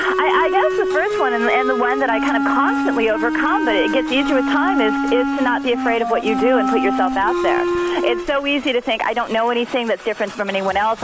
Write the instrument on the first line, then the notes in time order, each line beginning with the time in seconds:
clarinet
0.00 F#4
1.04 G#4
2.04 C#4
3.09 D#4
4.12 C#4
5.69 C4
5.97 A#3
6.21 C4
7.22 F4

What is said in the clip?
I, I guess the first one and, and the one that I kind of constantly overcome, but it gets easier with time, is is to not be afraid of what you do and put yourself out there. It's so easy to think I don't know anything that's different from anyone else.